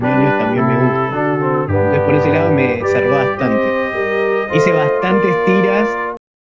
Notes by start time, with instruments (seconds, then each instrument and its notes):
0.00 tuba G3, trombone D4, horn G4, trumpet B4
0.55 tuba C3, trombone E4, trumpet A4
1.11 tuba D3, trombone D4, horn F#4
1.40 trombone C4
1.66 tuba G2, trombone B3, horn D4, trumpet G4
2.78 tuba G3, trombone G4, horn B4, trumpet D5
3.36 tuba C4, horn C5, trumpet D#5
3.93 tuba G3, horn A#4
4.47 tuba A3, trombone F4, horn C5
5.00 horn A#4, trumpet D5
5.08 tuba A#3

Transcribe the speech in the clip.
Ñoños también me gusta. Entonces, por ese lado me cerró bastante. Hice bastantes tiras